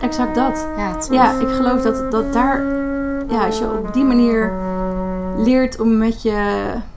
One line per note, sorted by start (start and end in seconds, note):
0.00 1.07 D#4
1.07 2.14 C4
2.14 3.25 C#4
3.28 3.81 A3
3.81 4.37 G#3
4.39 5.51 F#3